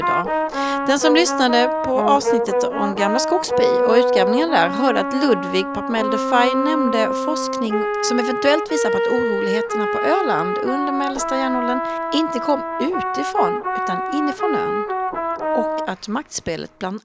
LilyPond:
\new Staff \with { instrumentName = "trombone" } { \time 4/4 \tempo 4 = 121 f'8 dis'8 cis'4 b8 cis'8 dis'4 | gis8 ais8 b8 cis'8 dis'4 b4~ | b4 cis'2. | c'2.~ c'8 gis'8~ |
gis'4. ais'2 gis'8~ | gis'4. fis'4 e'4.~ | e'2 fis'4 gis'8 fis'8~ | fis'4 gis'4 fis'8 e'8 dis'4 | }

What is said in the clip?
idag. Den som lyssnade på avsnittet om Gamla Skogsby och utgrävningen där hörde att Ludvig Papmeldefaj nämnde forskning som eventuellt visar på att oroligheterna på Öland under mellersta järnåldern inte kom utifrån utan inifrån ön. Och att maktspelet bland